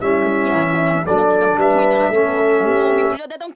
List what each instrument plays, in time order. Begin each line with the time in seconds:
0.00 tuba G3, trombone C#4, horn E4, trumpet E5
0.52 tuba E3
1.05 tuba F#3, trombone D4, horn A4, trumpet D5
1.56 tuba G3, horn B4, trumpet E5
2.09 tuba A3, trombone C#4, horn A4
2.62 horn G4